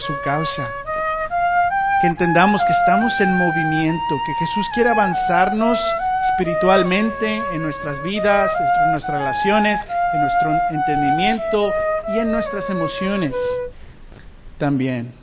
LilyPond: \new Staff \with { instrumentName = "flute" } { \time 4/4 \tempo 4 = 140 cis''2 dis''4 f''4 | g''4 gis''4 f''4 g''4~ | g''4 ais''2 gis''4 | fis''4 e''4 fis''4 dis''4 |
cis''2. dis''4 | f''4 fis''8 gis''4. f''4~ | f''4 fis''4. e''8 dis''4 | e''8 dis''8 cis''2 b'4 | }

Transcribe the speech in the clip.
su causa. Que entendamos que estamos en movimiento, que Jesús quiere avanzarnos espiritualmente en nuestras vidas, en nuestras relaciones, en nuestro entendimiento y en nuestras emociones también.